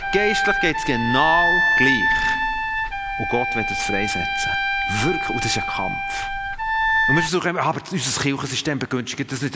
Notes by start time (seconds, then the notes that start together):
0.00 G5
0.73 A5
2.91 G5
6.58 A5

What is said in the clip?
Geistlich geht es genau gleich. Und Gott wird es freisetzen. Wirklich. Und das ist ein Kampf. Und wir versuchen immer, aber unser Kirchensystem begünstigt das nicht.